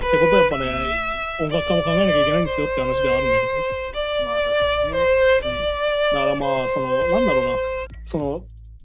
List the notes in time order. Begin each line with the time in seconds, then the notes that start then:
0.01 B4
0.51 E5
1.50 D5
2.45 C5
3.93 D5
4.92 C5
5.41 D5
6.41 C5